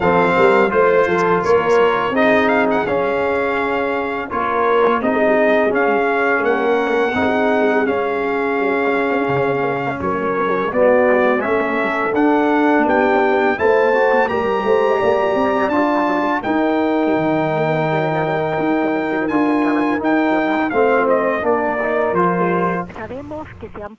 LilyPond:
<<
  \new Staff \with { instrumentName = "trumpet" } { \time 4/4 \tempo 4 = 84 f''4 c''4 cis''4 dis''8 f''16 fis''16 | f''2 cis''4 dis''4 | f''4 fis''2 f''4~ | f''2 cis''4 d''4 |
e''4 fis''4 g''4 a''4 | ais''2 a''4 g''4~ | g''2. gis''4 | g''4 f''8 dis''8 d''4 c''4 | }
  \new Staff \with { instrumentName = "horn" } { \time 4/4 a'8 ais'8 c''8 a'8 ais'4 gis'4~ | gis'2 ais'4 gis'4~ | gis'4 ais'4 gis'2~ | gis'2 ais'4 fis'4 |
a'2 g'4 c''4 | ais'8 c''8 d''2 ais'4~ | ais'1~ | ais'4 c''4 ais'2 | }
  \new Staff \with { instrumentName = "trombone" } { \time 4/4 c'4 f'2 dis'4 | cis'2 f'4 dis'4 | cis'2 dis'4 cis'4~ | cis'2. b4 |
cis'4 d'2 e'8 fis'8 | g'2 f'4 dis'4~ | dis'2. f'4 | dis'4 c'4 d'8 dis'8 f'4 | }
  \new Staff \with { instrumentName = "tuba" } { \time 4/4 f8 g8 a8 f8 ais4 c'4 | cis'2 ais4 c'4 | cis'4 ais4 c'4 cis'4~ | cis'4 cis4 fis4 b4 |
a4 d'4 b4 a4 | g8 a8 ais8 c'8 d'4 dis'4 | dis2 dis'4 d'4 | dis'4 a4 ais4 f4 | }
>>